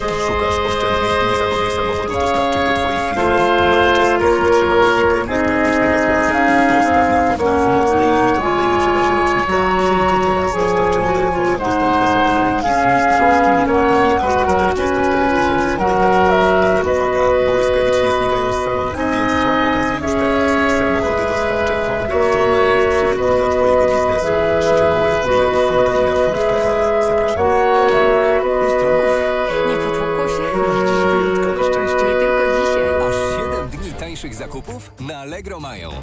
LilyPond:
<<
  \new Staff \with { instrumentName = "flute" } { \time 4/4 \tempo 4 = 57 dis''2 f''2 | cis''4 dis''4 f''4 fis''4 | gis''4 ais''4 gis''4 fis''4 | f''4 fis''4 gis''4 fis''8 e''8 |
dis''2 gis''4 e''4~ | e''2 dis''4 e''4 | dis''4 e''4 fis''8 e''8 dis''4 | cis''2 dis''2 | }
  \new Staff \with { instrumentName = "oboe" } { \time 4/4 c''2 cis''4 c''4 | ais'4 gis'2 cis''4~ | cis''2. c''4 | gis'4 cis''8 b'16 ais'16 b'4 ais'4 |
b'2 dis''4 cis''4 | b'4 cis''4 b'2~ | b'2 cis''4 b'4~ | b'4 ais'4 b'2 | }
  \new Staff \with { instrumentName = "clarinet" } { \time 4/4 gis'2. f'4~ | f'4 dis'2 cis'8 dis'8 | f'4 fis'4 gis'8 fis'16 f'16 dis'4 | cis'4. fis'4 f'8 fis'4~ |
fis'2 dis'4 gis'4~ | gis'4 fis'2 gis'4 | fis'4 gis'4 fis'2 | gis'4 fis'2. | }
  \new Staff \with { instrumentName = "bassoon" } { \time 4/4 gis2 cis4 a4 | ais4 c'4 cis'8 c'8 ais4 | gis4 fis4 f4 gis4 | cis'8 b8 ais8 gis16 fis16 cis'4 fis4 |
b2 c'4 cis'4 | gis4 ais4 b4 e4 | b4 gis4 ais4 b4 | e4 fis4 b2 | }
>>